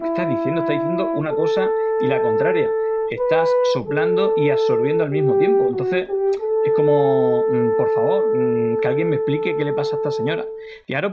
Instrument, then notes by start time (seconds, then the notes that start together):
horn
0.00 E4
1.28 A4
3.16 B4
3.85 A4
5.10 G4
5.72 F#4
6.08 G4
6.39 A4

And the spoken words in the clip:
¿qué estás diciendo? Estás diciendo una cosa y la contraria. Estás soplando y absorbiendo al mismo tiempo. Entonces, es como, mm, por favor, mm, que alguien me explique qué le pasa a esta señora. Ahora